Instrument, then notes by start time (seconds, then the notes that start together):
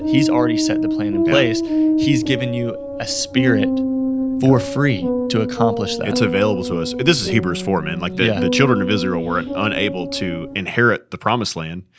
tuba
0.00 D#4
1.12 E4
1.66 D#4
2.24 C#4
3.34 C4
4.47 C#4
5.01 B3
5.57 A#3
6.10 B3
7.24 F#3
8.35 B3
9.45 C#4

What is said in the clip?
it? He's already set the plan in Yeah. place. He's given you a spirit for free to accomplish that. It's available to us. This is Hebrews 4, man. Like the, Yeah. the children of Israel were unable to inherit the promised land